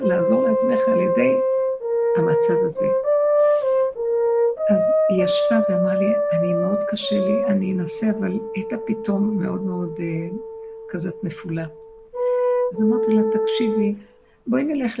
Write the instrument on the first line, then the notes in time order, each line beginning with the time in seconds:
horn
0.00 C5
1.80 A#4
2.75 C5
3.03 D5
3.61 C5
3.95 A#4
4.57 D#5
5.17 D5
6.99 C#5
7.59 A4
12.13 B4
12.74 A4